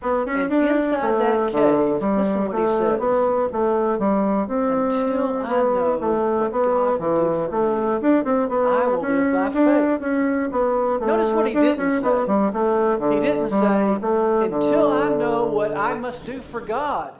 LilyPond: \new Staff \with { instrumentName = "bassoon" } { \time 4/4 \tempo 4 = 120 b8 cis'8 d'4 a4 d4 | g4 a4 b4 a4 | g4 c'2 b4 | a4 b4 e4 a4 |
d'8 c'8 b4 cis'4 d'4 | cis'4 b4 a4 d'8 cis'8 | b8 g8 a4 d4 g4 | a4 d2. | }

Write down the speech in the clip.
And inside that cave, listen what he says. Until I know what God will do for me, I will live by faith. Notice what he didn't say. He didn't say, until I know what I must do for God.